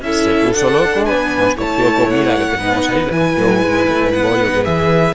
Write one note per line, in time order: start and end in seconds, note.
0.00 0.51 C#4
0.00 0.54 E4
0.00 1.05 A4
0.00 0.53 E5
0.53 1.55 D4
0.53 1.07 D4
0.53 1.04 F#5
1.05 1.56 B3
1.05 1.56 B4
1.05 1.56 G#5
1.55 2.57 A3
1.55 2.58 E4
1.55 2.59 C#5
1.55 2.09 A5
2.09 3.11 F#5
2.57 3.09 B3
2.57 3.10 D#4
2.57 5.13 B4
3.09 3.35 E3
3.09 4.39 E4
3.09 4.12 G#5
3.38 3.62 F#3
3.62 3.87 G#3
3.88 4.13 A3
4.12 4.65 B3
4.12 4.63 F#5
4.40 4.63 D#4
4.63 5.13 E3
4.63 5.13 G#4
4.63 5.13 E5